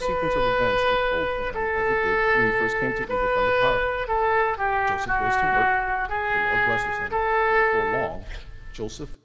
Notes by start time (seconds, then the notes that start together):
0.00 B4
1.54 A4
3.08 B4
4.07 A4
4.57 G4
5.07 F#4
6.08 G#4
7.10 A4